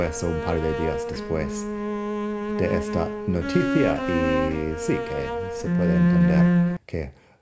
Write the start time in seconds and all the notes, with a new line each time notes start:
0.00 A#3
1.15 G#3
3.41 C#4
3.96 C4
4.52 A#3
5.64 F3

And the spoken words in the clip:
eso un par de días después de esta noticia y sí que se puede entender que